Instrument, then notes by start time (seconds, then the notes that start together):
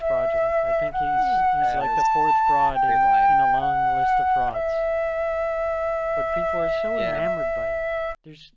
flute
0.00 E5
0.91 F#5
1.80 A5
2.74 G5
3.60 F#5
4.52 E5